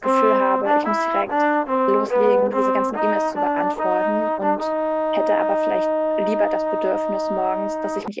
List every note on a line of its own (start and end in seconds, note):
0.03 0.64 C4
0.64 0.84 D4
0.84 1.26 E4
1.30 1.66 D4
1.66 2.08 C4
2.09 2.51 B3
2.51 2.93 C4
2.94 3.35 D#4
3.35 3.76 D4
3.78 4.41 D#4
4.41 4.58 D4
4.58 8.04 D#4